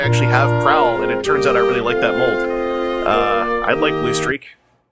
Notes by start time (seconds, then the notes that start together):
0.00 A#2 D4 F4 A#4
0.65 A#3
0.92 G#3 C4
1.23 G3 A#3 G4 D#5
1.84 A3 C4 F4 F5
2.48 D#5
3.09 A#3 D5
3.70 D#3 G4 D#5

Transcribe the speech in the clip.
actually have Prowl, and it turns out I really like that mold, uh, I'd like Blue Streak,